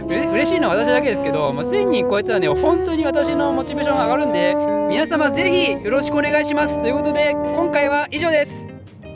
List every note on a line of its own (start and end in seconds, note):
0.00 0.71 E4
0.71 1.06 D4
1.06 1.43 C#4
1.47 2.18 B3
2.18 2.91 F#4
2.91 3.65 E4
3.65 5.07 D4
5.07 5.80 C#4
5.85 8.04 D4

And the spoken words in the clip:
嬉しいのは私だけですけど、まあ、1000人超えたらね本当に私のモチベーションが上がるんで皆様ぜひよろしくお願いしますということで今回は以上です。